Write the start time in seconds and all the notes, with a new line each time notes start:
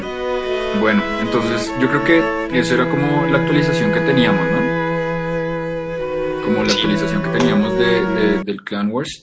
0.00 B3 F#4 B4 D#5
0.43 A3
0.85 G#3 E4 E5
1.24 D#5
1.65 A3 A4 C#5
2.48 E3 G#4 B4
5.96 D#3 F#4 B4
6.80 E3 E4 C#5
7.22 G4
7.61 F#3 F#4 A#4
8.05 E4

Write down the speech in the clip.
bueno, entonces yo creo que eso era como la actualización que teníamos, ¿no? Como la Sí. actualización que teníamos de, de- del Clan Wars.